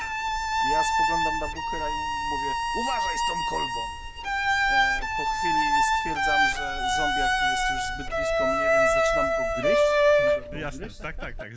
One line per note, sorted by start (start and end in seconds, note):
0.00 1.54 A5
1.56 4.23 A#5
4.23 5.00 G5
5.01 6.15 A5
6.15 6.53 G5
6.56 8.09 F#5
8.10 9.63 E5
9.63 10.40 D5